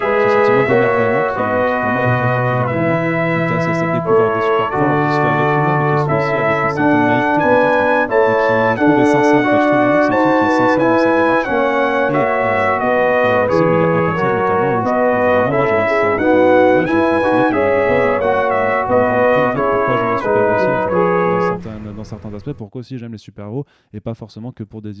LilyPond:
<<
  \new Staff \with { instrumentName = "trumpet" } { \time 4/4 \tempo 4 = 89 e''2 dis''2 | e''2 cis''4 d''4~ | d''4 e''4 fis''4 gis''4 | a''4 fis''2 a''4 |
gis''4 fis''4 e''4 dis''4 | cis''2 dis''4 e''4 | fis''4 gis''4 e''4 fis''8 e''8 | dis''4 cis''4 b'4 cis''4 | }
  \new Staff \with { instrumentName = "horn" } { \time 4/4 b'4 cis''4 b'2~ | b'2 a'2~ | a'2. b'4 | cis''4 a'4 d''4 c''8 b'8~ |
b'4 cis''2 b'4~ | b'4 ais'4 b'4 a'8 gis'8 | fis'4 b'4 cis''2 | b'4 gis'8 ais'8 b'2 | }
  \new Staff \with { instrumentName = "trombone" } { \time 4/4 gis'4 fis'2. | e'2. fis'4~ | fis'4 e'4 d'2 | e'4 d'4 fis'2 |
e'4 cis'4 fis'2 | gis'4 fis'2 e'4 | b4 e'8 fis'8 gis'4 fis'4~ | fis'4 e'4 dis'4 gis'4 | }
  \new Staff \with { instrumentName = "tuba" } { \time 4/4 gis4 ais4 b4 b,4 | e2 a4 d4~ | d4 cis'4 d'4 b4 | a4 d'2 dis'4 |
e'4 ais2 b4 | e4 fis4 b4 cis'4 | dis'4 e'8 dis'8 cis'8 b8 ais4 | b4 cis'4 gis8 fis8 f4 | }
>>